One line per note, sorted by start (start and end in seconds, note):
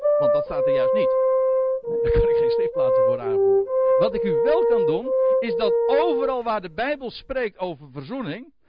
0.00 0.45 D5
0.46 1.83 C5
1.83 2.73 A#4
2.73 3.18 C5
3.21 3.65 G4
3.65 4.11 C5
4.11 5.01 A#4
5.02 5.45 C5
5.45 6.36 A#4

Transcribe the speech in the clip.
want dat staat er juist niet. Daar kan ik geen schriftplaatsen voor aanvoeren. Wat ik u wel kan doen, is dat overal waar de Bijbel spreekt over verzoening,